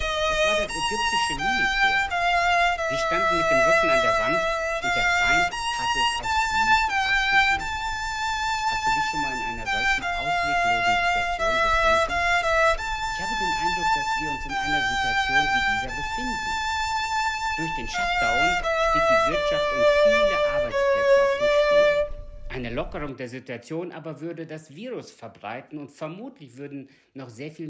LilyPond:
\new Staff \with { instrumentName = "violin" } { \time 4/4 \tempo 4 = 87 dis''4 ais''4 g''4 f''4 | e''2. f''4 | ais''4 a''4 g''4 a''4~ | a''2 g''8 f''4.~ |
f''8 e''4 f''8 e''8 a''4.~ | a''4 g''2 a''4~ | a''2 f''4 e''4 | d''2 cis''4 d''4 | }